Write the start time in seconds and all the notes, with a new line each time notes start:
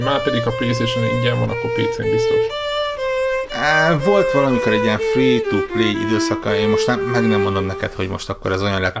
0.00 D5
0.48 C5
1.48 A#4
2.02 A4
2.49 D5
2.96 C5
3.49 D5
3.99 C5
4.47 B4
4.97 A4
5.44 G4
5.70 F4
5.93 E4
6.47 A4
6.94 G4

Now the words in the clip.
már pedig a PlayStation ingyen van, akkor PC-n biztos. Volt valamikor egy ilyen free-to-play időszaka, én most nem, meg nem mondom neked, hogy most akkor ez olyan lett,